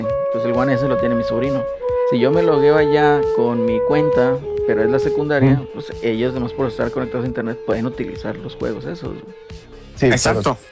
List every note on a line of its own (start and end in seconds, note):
0.00 1.76 C#5
1.80 2.18 B4
2.18 3.50 A4
3.53 4.41 B4
4.42 5.26 G#4
5.26 9.89 A4